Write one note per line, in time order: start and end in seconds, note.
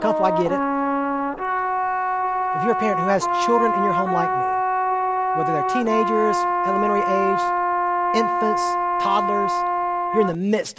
0.00 0.45 D#4
0.48 1.37 C#4
1.38 3.17 F#4
3.20 4.05 F4
4.05 5.84 F#4
5.85 10.32 F4